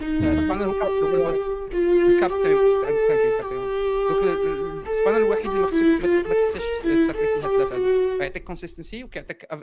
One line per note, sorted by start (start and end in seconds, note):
0.00 0.54 D#4
0.54 1.68 G4
1.72 2.29 F4
2.29 2.84 G4
2.84 3.41 A4
3.41 4.84 G4
4.85 5.43 A4
5.44 5.71 G4
5.71 6.00 E4
6.01 6.24 F4
6.24 6.53 A4
6.58 6.83 A#4
6.83 7.12 E4
7.14 7.42 A4
7.42 7.71 G4
7.71 8.28 F#4